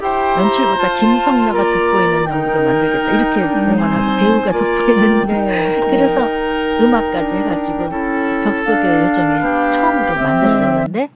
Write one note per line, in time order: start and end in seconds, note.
0.00 0.76 E4
0.00 0.75 G4
0.00 1.53 C5
0.00 0.39 G5
0.42 0.78 A#5
0.76 2.26 F4
0.76 1.50 F4
0.76 1.53 A5
1.50 2.25 A#3
1.50 2.29 D5
1.50 2.25 A#5
2.25 3.02 D#3
2.25 4.50 D#4
2.25 3.76 A#4
2.25 3.75 G5
3.02 3.40 D#4
3.40 3.77 D4
3.76 4.52 C4
3.76 4.51 C5
3.76 4.90 G#5
4.50 5.26 A#3
4.50 5.25 F4
4.50 5.26 D5
4.90 8.64 G5
5.26 7.14 D#3
5.26 7.90 D#4
5.26 7.90 A#4
7.14 7.89 D4
7.89 8.64 C#4
7.89 8.65 E4
7.89 9.41 A4
8.64 9.39 D4
8.64 10.12 D4
8.64 10.14 F5
9.39 10.14 B3
9.39 10.86 G4
10.12 10.86 C4
10.12 10.86 E5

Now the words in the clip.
연출보다 김성녀가 돋보이는 연극을 만들겠다 이렇게 음. 공언하고 배우가 돋보이는 네. 그래서 네. 음악까지 해가지고 벽 속의 요정이 처음으로 만들어졌는데 네.